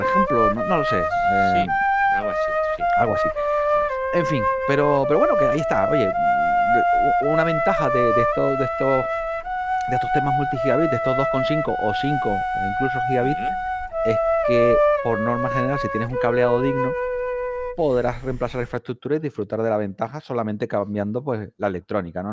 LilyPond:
\new Staff \with { instrumentName = "flute" } { \time 4/4 \tempo 4 = 108 c''8 d''8 dis''4 f''4 g''4 | dis''4 f''8 dis''8 d''4 c''4~ | c''4 d''4 e''4 f''4~ | f''4 e''4 d''4 e''4~ |
e''4 fis''2 e''4~ | e''4 fis''2.~ | fis''4 e''4 d''4 cis''4~ | cis''4 b'2. | }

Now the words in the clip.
ejemplo, no, lo sé. sí, eh, algo así, sí. Algo así. En fin, pero, pero bueno, que ahí está. Oye, una ventaja de, estos, de estos de estos temas multigigabit, de estos 2,5 o 5, e incluso gigabit, es que por norma general, si tienes un cableado digno, podrás reemplazar la infraestructura y disfrutar de la ventaja solamente cambiando pues, la electrónica, no,